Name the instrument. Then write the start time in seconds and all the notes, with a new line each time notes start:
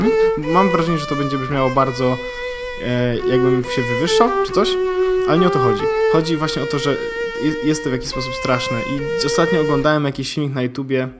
viola
0.00 A4
0.43 B4
0.86 D5
1.57 C5
1.76 B4
3.18 F#4
3.64 B4
4.06 A4
4.26 G4
4.49 F#4
5.35 G4
5.79 A4
6.21 A#4
8.12 C5
8.98 A#4